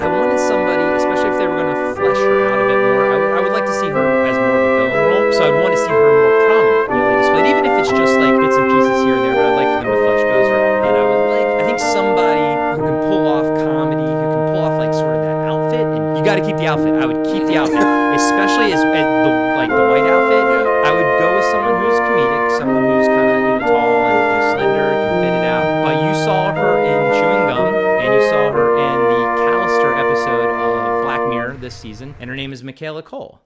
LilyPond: <<
  \new Staff \with { instrumentName = "trumpet" } { \time 4/4 \tempo 4 = 61 b'2 d''2 | e''2 c''4 d''8 e''16 f''16 | e''8 c''8 g''4 dis''4 f''4~ | f''4 g''2.~ |
g''2 gis''4 g''4 | f''4 dis''4 d''4 dis''4 | f''4 g''2 f''4 | dis''4 d''2. | }
  \new Staff \with { instrumentName = "horn" } { \time 4/4 fis'2 b'2 | c''4 b'4 a'4 g'4~ | g'2 c''2 | ais'1~ |
ais'1 | c''2 ais'4 g'4 | ais'2. b'4 | ais'8 c''8 ais'2. | }
  \new Staff \with { instrumentName = "trombone" } { \time 4/4 d'2 g'2~ | g'4 e'2 d'4 | c'4. d'8 dis'2 | d'4 dis'2.~ |
dis'2 f'4 dis'4 | c'4 f'2 dis'4 | d'4 dis'2~ dis'8 d'8 | dis'8 gis'8 f'2. | }
  \new Staff \with { instrumentName = "tuba" } { \time 4/4 b2 g2 | c'4 gis4 a4 b4 | c'4. ais8 gis8 g8 gis4 | ais4 dis2.~ |
dis4 dis'4 d'4 dis'4 | a2 ais4 c'4 | ais8 gis8 g8 f8 dis4 gis4 | fis8 gis8 ais2. | }
>>